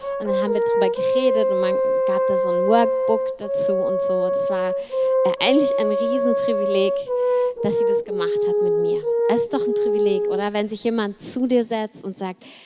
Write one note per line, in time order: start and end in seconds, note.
0.00 0.24 C#5
0.25 0.46 C5
0.46 0.94 A#4
0.94 3.38 C5
3.41 4.87 C#5
4.89 5.36 C5
5.36 7.06 C#5
7.06 7.55 B4
7.56 8.05 A#4
8.06 9.02 G#4
9.02 9.49 A#4
9.49 10.47 G#4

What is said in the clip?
und dann haben wir darüber geredet und man gab da so ein Workbook dazu und so. Es war äh, eigentlich ein Riesenprivileg, dass sie das gemacht hat mit mir. Es ist doch ein Privileg, oder? Wenn sich jemand zu dir setzt und sagt,